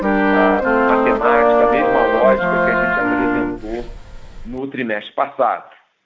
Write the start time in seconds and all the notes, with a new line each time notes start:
0.00 G3 D4 G4 A#4
0.58 A3 C4 F4 C5
0.91 D#4
1.18 A#3 D4 D5
1.76 D#3 G4 C5
2.09 A3
2.21 G3
2.37 F3 A3 F4
2.97 A#2 D4 A#4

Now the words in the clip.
a matemática, a mesma lógica que a gente apresentou no trimestre passado.